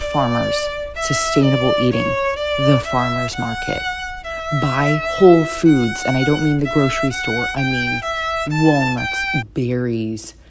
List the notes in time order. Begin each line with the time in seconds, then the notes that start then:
0.00 D5
0.95 E5
1.42 D5
1.91 C#5
2.36 D5
2.83 E5
3.32 F#5
4.23 E5
5.65 F#5
6.64 E5
7.10 F#5
7.57 G5
8.02 E5
8.50 A5
8.97 G5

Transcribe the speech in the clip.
farmers, sustainable eating, the farmer's market. Buy whole foods, and I don't mean the grocery store, I mean walnuts, berries,